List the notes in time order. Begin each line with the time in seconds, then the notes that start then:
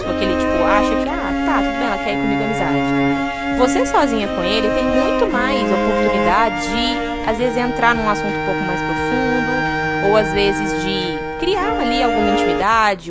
0.00 C4 D#4 G#4 D#5
1.05 C#4 F5
2.11 C#3
3.16 C#4
4.22 C4 D#4 D#5
5.28 G#3 C5 F5
6.33 A#3 D4 A#4
7.37 D#3 D#4 G5
11.58 A#3 D4 F5
12.12 G#4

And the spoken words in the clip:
supor que ele, tipo, acha que, ah, tá, tudo bem, ela quer ir comigo amizade. Você sozinha com ele tem muito mais oportunidade de, às vezes, entrar num assunto um pouco mais profundo, ou às vezes de criar ali alguma intimidade,